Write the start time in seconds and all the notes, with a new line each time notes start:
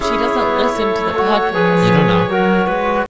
0.00 C#4 E4 G#4 C#5
0.35 B3
0.75 A3 A4
1.15 F#4
1.53 F3 G#4 B4
2.27 F#3 F#4 A#4
2.67 G#3 B4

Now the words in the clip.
She doesn't listen to the podcast. You don't know.